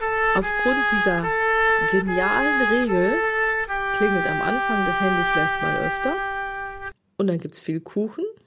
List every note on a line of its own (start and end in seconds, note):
0.00 0.41 A4
0.41 1.22 G#4
1.22 2.03 A4
2.06 2.87 G#4
2.87 3.67 A4
3.67 6.91 G4